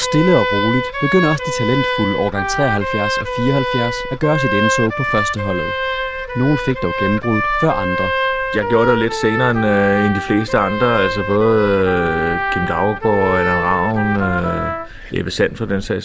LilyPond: \new Staff \with { instrumentName = "oboe" } { \time 4/4 \tempo 4 = 129 b'2 cis''4 b'4~ | b'4 g'4 c''4 b'4~ | b'4 c''4. d''4 c''8~ | c''4. b'4 c''4 d''8~ |
d''8 c''2 ais'4 a'8~ | a'8 g'2 c''4.~ | c''8 b'4 g'2~ g'8 | a'2 g'8 f'8 e'4 | }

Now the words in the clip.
stille og roligt begynder også de talentfulde årgang 73 og 74 at gøre sit indtog på førsteholdet. Nogle fik dog gennembruddet før andre. Jeg gjorde det jo lidt senere end, øh, end de fleste andre, altså både øh, Kim Daggaard, Allan Ravn, øh, Jeppe Sand for den sags